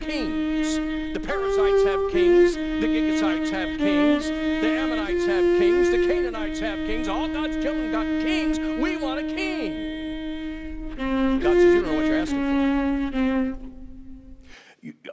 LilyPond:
\new Staff \with { instrumentName = "viola" } { \time 4/4 \tempo 4 = 142 dis'2. g'4~ | g'4 f'4 dis'2~ | dis'4 d'4 dis'2 | f'2. dis'4~ |
dis'1~ | dis'1~ | dis'2 c'4 f'4 | dis'4 cis'2 c'4 | }